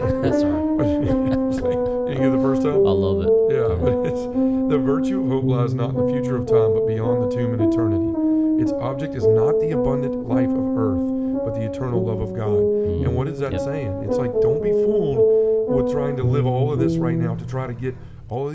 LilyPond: \new Staff \with { instrumentName = "tuba" } { \time 4/4 \tempo 4 = 111 c'8 d'8 dis'8 d'8 c'4 b4 | c'4 g4 a4 b4 | c'2 c4 b4 | a4 b4 e'4 dis'4 |
cis'4 a4 b4 c'4~ | c'4 cis'4 fis4 gis4 | cis4 cis'4 b8 a8 gis4 | a4 b4 b,4 e4 | }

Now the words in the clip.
That's all right. you didn't get the first time? I love it. Yeah, but it's the virtue of hope lies not in the future of time, but beyond the tomb in eternity. Its object is not the abundant life of earth, but the eternal love of God. And what is that Mm. Yep. saying? It's like don't be fooled with trying to live all of this right now to try to get all of